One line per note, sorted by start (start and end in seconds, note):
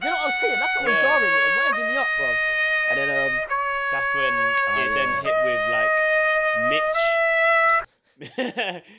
0.01 0.86 F#5
0.86 1.72 C#5
1.72 3.46 D#5
3.49 5.23 C#5
5.25 6.94 D#5
6.94 7.81 E5